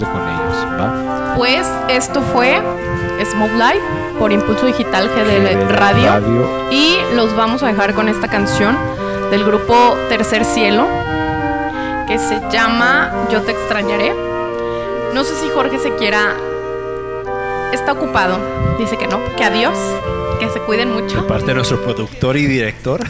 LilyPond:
<<
  \new Staff \with { instrumentName = "flute" } { \time 4/4 \tempo 4 = 87 a'4 g'2 f'4 | c''2 d''4 e''4 | f''4 e''4 d''2 | c''4 d''4 dis''4 f''4 |
g''4 gis''8 g''8 f''4. dis''8 | d''8 dis''8 d''4 dis''2~ | dis''4 g''4 e''2 | f''8 e''8 d''2. | }
  \new Staff \with { instrumentName = "oboe" } { \time 4/4 f'4. d'8 e'4 c'4 | a'2 b'4 c''4 | d''4 c''2 b'4 | g'4 b'4 c''4 ais'4~ |
ais'4 gis'8 ais'8 c''8 gis'8 ais'8 c''8 | ais'1~ | ais'4 d''4 c''2~ | c''2. b'4 | }
  \new Staff \with { instrumentName = "clarinet" } { \time 4/4 c'2~ c'8 ais8 a4 | f'2. g'4~ | g'2 a'4 g'8 f'8 | dis'4 g'2 f'4 |
dis'4. d'8 c'4 g'4 | f'4. g'16 gis'16 g'2~ | g'1 | f'8 g'8 a'4 g'2 | }
  \new Staff \with { instrumentName = "bassoon" } { \time 4/4 a8 ais8 c'4 c4 f4~ | f4 f'8 dis'8 d'4 c'4 | b4 c'4 f4 g4 | c4 g4 c'4 d'4 |
dis'8 d'8 c'8 ais8 gis8 f8 g8 gis8 | ais4 ais,4 dis2~ | dis4 b4 c'4. b8 | a8 g8 f4 g2 | }
>>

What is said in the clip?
de con ellos, ¿va? Pues esto fue Smoke Light por Impulso Digital GDL Radio. Radio. Y los vamos a dejar con esta canción del grupo Tercer Cielo que se llama Yo te extrañaré. No sé si Jorge se quiera. Está ocupado. Dice que no. Que adiós. Que se cuiden De mucho. parte de nuestro productor y director.